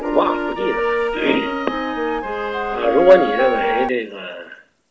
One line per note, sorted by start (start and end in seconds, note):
0.00 0.56 D4
0.00 0.56 F4
0.00 0.55 A#4
0.00 1.66 A#5
0.55 1.12 A#3
0.55 1.66 A#4
0.55 1.10 D5
1.12 1.41 D#4
1.12 2.21 D#5
1.41 1.69 C#4
1.66 1.95 C4
1.66 2.22 D#4
1.66 2.50 G#5
1.95 2.22 A#3
2.21 2.77 G#3
2.21 3.32 G#4
2.21 2.77 C5
2.52 2.79 F#5
2.77 3.33 C#4
2.77 3.89 C#5
2.77 3.37 F5
3.32 3.61 C4
3.32 3.88 A#4
3.32 3.89 G5
3.61 3.88 A#3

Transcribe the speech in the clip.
我忘了，不记得了。啊，如果你认为这个。